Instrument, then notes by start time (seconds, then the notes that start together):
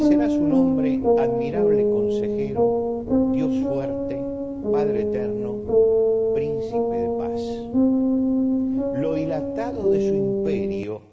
tuba
0.00 D4
0.49 C4
1.03 A#3
1.52 G#3
2.55 A#3
3.09 C4
3.61 C#4
4.63 G#3
5.68 A3
6.70 A#3
7.73 C4
8.76 C#4
9.81 G3